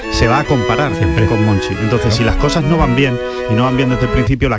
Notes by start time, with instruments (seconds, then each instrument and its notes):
0.00 cello A3, viola E4, violin C#5 A5
0.44 cello B3, viola F#4, violin D#5 B5
0.86 cello E3, viola E4, violin B4 G#5
1.30 cello E4
1.51 cello D#4, viola F#4
1.72 cello C#4, viola G#4, violin E5
1.93 cello B3, violin D#5
2.13 cello A#3, viola C#4, violin C#5 F#5
2.36 cello G#3, violin B4 E5
2.59 cello F#3, viola F#4, violin A#4 D#5
2.79 violin E5
3.02 cello B3, violin B4 D#5
3.67 cello A#3
3.87 cello G#3, viola G#4, violin E5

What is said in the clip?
se va a comparar Siempre. con Monchi. Entonces, si las cosas no van bien, y no van bien desde el principio, la